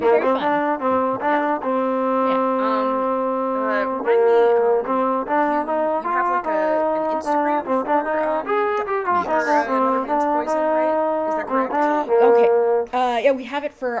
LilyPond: \new Staff \with { instrumentName = "trombone" } { \time 4/4 \tempo 4 = 149 ais8 c'8 d'4 c'4 d'4 | c'1~ | c'2 ais2 | c'4 d'4 dis'4 f'4 |
dis'2 d'4 c'8 d'8 | dis'4 gis'4 g'8 f'8 dis'8 d'8 | c'4 d'4 dis'2~ | dis'8 c'8 d'4 ais2 | }